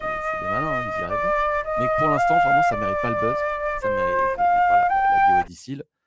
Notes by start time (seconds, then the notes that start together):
0.00 D#5
1.09 D5
1.63 D#5
2.17 F5
2.71 D5
3.81 C5
4.36 F5
4.88 G5